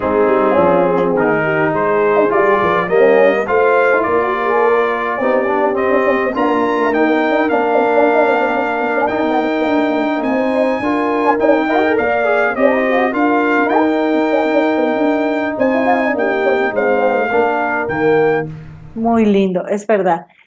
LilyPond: <<
  \new Staff \with { instrumentName = "trumpet" } { \time 4/4 \tempo 4 = 104 gis'2 ais'4 c''4 | d''4 dis''4 f''4 d''4~ | d''2 dis''4 ais''4 | g''4 f''2~ f''8. g''16~ |
g''4.~ g''16 gis''2 g''16~ | g''8. f''4 dis''4 f''4 g''16~ | g''2. gis''4 | g''4 f''2 g''4 | }
  \new Staff \with { instrumentName = "horn" } { \time 4/4 dis'4 f'8 gis'4 g'8 gis'4~ | gis'4 ais'4 c''4 ais'4~ | ais'4 g'2 ais'4~ | ais'1~ |
ais'4.~ ais'16 c''4 ais'4~ ais'16~ | ais'16 dis''8 d''4 c''4 ais'4~ ais'16~ | ais'2. c''4 | g'4 c''4 ais'2 | }
  \new Staff \with { instrumentName = "trombone" } { \time 4/4 c'2 dis'2 | f'4 ais4 f'2~ | f'4 dis'8 d'8 c'4 f'4 | dis'4 d'2~ d'8. dis'16~ |
dis'2~ dis'8. f'4 dis'16~ | dis'16 ais'4 gis'8 g'4 f'4 dis'16~ | dis'1~ | dis'2 d'4 ais4 | }
  \new Staff \with { instrumentName = "tuba" } { \time 4/4 gis8 g8 f4 dis4 gis4 | g8 f8 g4 a4 ais4~ | ais4 b4 c'4 d'4 | dis'4 ais2~ ais8. dis'16~ |
dis'8. d'4 c'4 d'4 dis'16~ | dis'8. ais4 c'4 d'4 dis'16~ | dis'2 d'4 c'4 | ais4 gis4 ais4 dis4 | }
>>